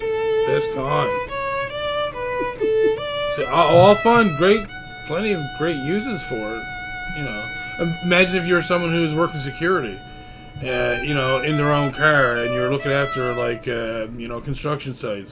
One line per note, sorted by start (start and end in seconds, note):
0.00 0.84 A4
0.85 1.27 B4
1.28 1.69 C#5
1.69 2.12 D5
2.13 2.56 B4
2.59 2.97 A4
2.97 3.39 D5
3.39 4.67 E5
4.68 10.63 F#5
10.66 11.06 G5
11.06 11.48 F#5
11.50 11.92 E5
11.93 12.14 F#5
12.14 12.34 E5
12.34 12.76 D5
12.79 13.64 E5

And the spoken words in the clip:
Best con. so all, all fun, great, plenty of great uses for it. You know, imagine if you're someone who's working security. Uh, you know, in their own car, and you're looking after like uh, you know construction sites.